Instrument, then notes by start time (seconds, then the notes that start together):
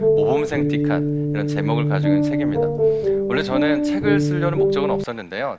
tuba
0.00 A3
0.53 D3
2.03 D4
2.54 A#3
2.77 A3
3.02 G3
3.50 D4
4.02 D3
4.55 G3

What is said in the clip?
모범생틱한 이런 제목을 가지고 있는 책입니다. 원래 저는 책을 쓰려는 목적은 없었는데요.